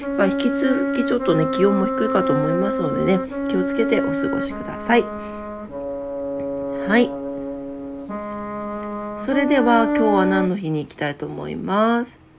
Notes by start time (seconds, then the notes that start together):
0.00 C#4
1.18 C4
3.28 C#4
4.48 G#3
5.68 C#3
8.08 G#3
9.29 D4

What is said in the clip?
ぱ引き続きちょっとね、気温も低いかと思いますのでね、気をつけてお過ごしください。はい。それでは今日は何の日に行きたいと思います？